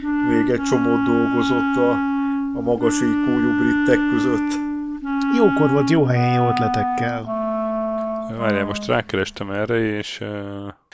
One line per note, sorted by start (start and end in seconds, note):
0.00 0.54 D4
0.54 2.76 C#4
2.77 4.99 D4
5.01 6.11 C#4
6.11 7.22 B3
7.23 8.34 A3
8.34 8.90 G#3